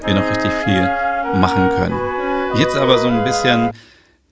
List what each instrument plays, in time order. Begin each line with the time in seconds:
0.00 bassoon C4, clarinet D#4, oboe G#4, flute D#5
0.63 clarinet C#4, bassoon C#4, flute F5
1.22 bassoon A#3, oboe A#4, flute F#5
1.87 bassoon B3, clarinet F#4, oboe B4, flute G#5
2.17 bassoon C#4
2.49 bassoon B3, flute D#5
2.79 bassoon A#3
3.09 bassoon G#3, clarinet G#4, flute F5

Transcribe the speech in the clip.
wir noch richtig viel machen können. Jetzt aber so ein bisschen,